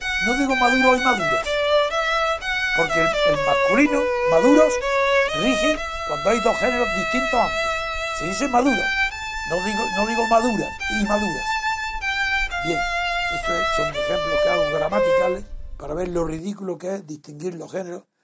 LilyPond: \new Staff \with { instrumentName = "violin" } { \time 4/4 \tempo 4 = 125 fis''4 g''4 fis''8 e''8 d''4 | e''4 fis''4 e''8 d''8 cis''4 | b'2 cis''4 dis''4 | e''1~ |
e''2 g''4 a''4~ | a''2~ a''8 g''8 a''4~ | a''4 g''4 f''2 | e''4 d''2 c''4 | }